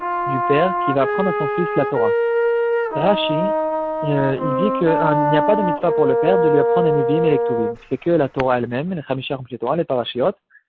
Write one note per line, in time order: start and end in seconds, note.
0.00 0.97 F4
0.97 1.94 G#4
1.94 2.90 A#4
2.90 4.35 D#4
4.36 4.84 C4
4.84 5.81 D4
5.82 7.76 A#3